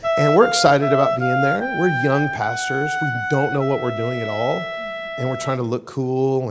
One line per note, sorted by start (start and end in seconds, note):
0.03 0.38 E5
0.38 0.78 F5
0.79 1.19 E5
1.19 1.59 F5
1.59 2.39 G5
2.39 3.58 F#5
3.58 5.58 E5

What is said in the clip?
and we're excited about being there. We're young pastors. We don't know what we're doing at all. And we're trying to look cool.